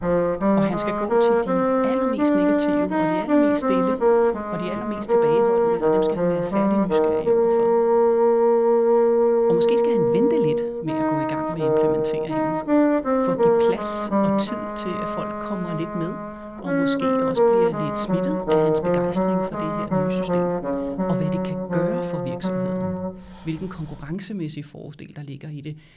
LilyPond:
\new Staff \with { instrumentName = "bassoon" } { \time 4/4 \tempo 4 = 83 f8 g8 gis8 ais8 c'4 d'4 | dis'8 d'8 c'8 ais8 gis4 ais4 | dis8 f8 g8 dis8 ais2~ | ais2. dis'4 |
dis4 dis'8 d'8 c'8 ais8 gis8 g8 | gis2. cis'8 c'8 | ais8 gis8 fis8 dis8 f8 fis8 gis8 fis8 | f8 cis8 fis4 f4 fis4 | }